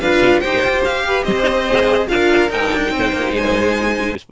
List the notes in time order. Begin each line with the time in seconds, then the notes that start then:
0.00 D4 F4 B4 F5
0.40 D#4 G4 C5 G5
0.64 F4
0.84 G4 F5
1.07 B4
1.23 C4 C5 D#5
1.68 G#4
2.07 D4 F4 A#4 F5
2.49 D#4 G5
2.72 D4
2.90 C4 C5
3.12 A#3
3.32 G#3 G#5